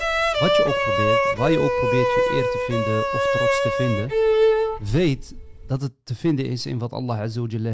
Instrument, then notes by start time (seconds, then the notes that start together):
violin
0.00 E5
0.33 D5
0.67 C#5
1.37 B4
2.70 C#5
4.09 A4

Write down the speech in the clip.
wat je ook probeert, waar je ook probeert je eer te vinden of trots te vinden, weet dat het te vinden is in wat Allah